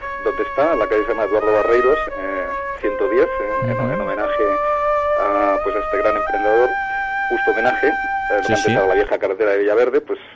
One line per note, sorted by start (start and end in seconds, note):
0.00 1.39 C#5
1.39 2.09 D#5
2.09 2.78 C#5
2.82 4.19 C5
4.19 5.58 D5
5.58 6.26 D#5
6.26 9.05 G5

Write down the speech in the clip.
donde está, la calle se llama Eduardo Barreiros, 110, en, homenaje a, pues, a este gran emprendedor. Justo homenaje, lo que antes la vieja carretera de Villaverde, pues